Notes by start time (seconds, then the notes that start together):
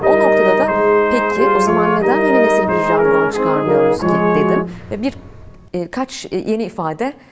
0.00 G3 D#4 A#4 D#5
0.67 G#3 G#4 C5
1.35 G3 F4
1.66 F3 C#5
1.99 G3 D#4 A#4 D#5
2.66 G#3 G#4 C5
2.98 C#4 A#4
3.33 C4 D#4 G#4
3.63 F#3 A#3
4.00 F3 G#3 G#4 C#5
4.33 F#4